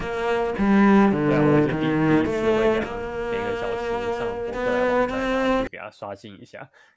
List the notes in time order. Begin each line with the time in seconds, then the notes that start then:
0.00 A#3
0.58 G3
1.12 D3
1.71 D#3
2.25 A3
2.84 A#3
4.53 B3
5.09 C4